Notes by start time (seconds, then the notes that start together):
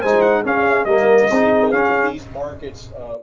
0.00 G#3 D#4 C5 G#5
0.21 F#5
0.44 C#4 G#4 F5
0.85 G3 A#3 A#4 D#5
1.30 C4 D#4 G#4
1.71 C#4 F5